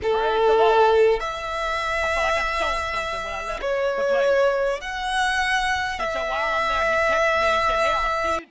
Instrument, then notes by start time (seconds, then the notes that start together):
violin
0.02 A4
1.19 E5
3.61 C#5
4.80 F#5
5.99 E5